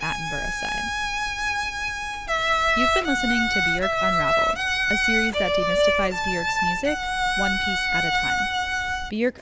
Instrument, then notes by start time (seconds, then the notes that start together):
violin
0.00 G#5
2.27 E5
3.04 F#5
3.82 E5
4.55 F#5
5.33 D5
6.11 A5
6.84 F#5